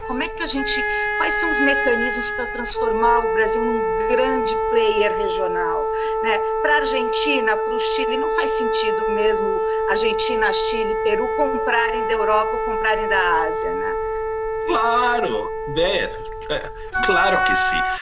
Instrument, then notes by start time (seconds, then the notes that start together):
oboe
0.00 A4
0.54 G#4
2.74 A4
16.92 F#4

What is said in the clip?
Como é que a gente, quais são os mecanismos para transformar o Brasil num grande player regional? Né? Para a Argentina, para o Chile, não faz sentido mesmo Argentina, Chile, Peru comprarem da Europa ou comprarem da Ásia, né? Claro, Beth, claro que sim.